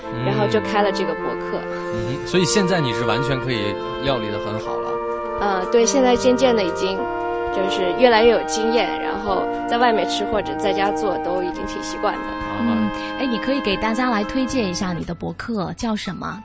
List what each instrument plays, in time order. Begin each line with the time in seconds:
0.00 bassoon A3, clarinet E4, oboe A4, flute C5
0.61 bassoon G3
1.15 bassoon F3, clarinet F4
2.30 bassoon A#3, oboe A#4, flute D5
3.46 bassoon A3, oboe C5, flute C5
4.62 bassoon A#3, oboe A#4, flute D5
5.22 bassoon A3
5.77 bassoon G3, clarinet G4, flute D#5
6.36 bassoon F3
6.92 bassoon D#3, clarinet F4, flute F5
7.49 bassoon D3
8.08 bassoon D#3, clarinet D#4, flute G5
9.24 bassoon A#2, clarinet D4, flute F5
10.39 bassoon D#3, clarinet D#4, flute G5
11.53 bassoon G#3, oboe C5, flute G#5